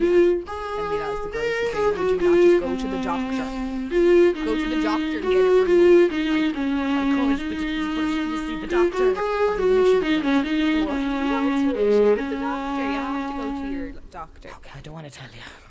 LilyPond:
\new Staff \with { instrumentName = "viola" } { \time 4/4 \tempo 4 = 138 f'4 gis'2 ais'4 | gis'8 fis'8 f'4 c'2~ | c'4 f'4 dis'2 | fis'4 f'4 dis'4 cis'4~ |
cis'4 dis'2. | f'8 fis'8 gis'4 fis'4 dis'8 cis'8 | dis'4 cis'2 gis4 | cis'1 | }